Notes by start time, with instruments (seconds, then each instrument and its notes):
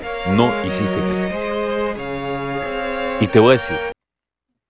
0.00 cello A#3, viola A#4, violin C#5 F5
0.34 cello G#3
0.65 cello F#3, violin D#5
1.29 cello G#3, viola G#4, violin C5
1.96 cello C#3, violin C#5 F5
2.64 cello C4
3.27 cello A#3, viola A#4, violin G5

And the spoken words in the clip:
no hiciste ejercicio. Y te voy a decir,